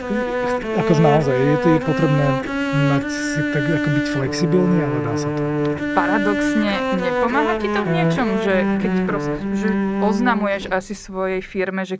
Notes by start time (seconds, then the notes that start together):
0.00 B3
0.62 A3
1.21 B3
1.82 C4
2.46 C#4
3.01 D4
4.26 D3
5.78 D4
6.71 C4
6.98 B3
7.30 A3
7.60 G#3
7.85 E3
8.20 A3
8.51 G3
8.82 F#3
9.09 D3
9.39 G3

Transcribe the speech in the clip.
akože naozaj, je, to, je potrebné mať si tak ako byť flexibilný, ale dá sa to paradoxne nepomáha ti to v niečom, že keď proste, že oznamuješ asi svojej firme, že